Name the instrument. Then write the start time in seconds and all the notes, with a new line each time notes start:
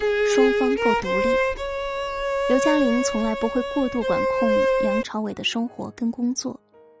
violin
0.00 G#4
0.76 A#4
1.03 C5
1.57 C#5
4.01 C5